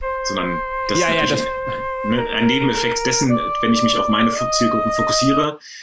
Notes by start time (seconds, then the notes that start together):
0.01 C5
2.17 A#4
3.28 D5
4.36 D#5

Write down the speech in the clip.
sondern das ja, ist natürlich ja, das ein Nebeneffekt dessen, wenn ich mich auf meine Zielgruppen fokussiere,